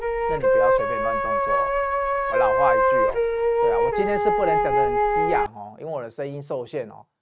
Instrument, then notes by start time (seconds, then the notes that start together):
flute
0.00 A#4
0.41 C5
0.78 C#5
2.33 C5
3.13 A#4
3.91 G#4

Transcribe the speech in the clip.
那你不要随便乱动作哦。我老话一句哦，对啊，我今天是不能讲得很激昂哦，因为我的声音受限哦，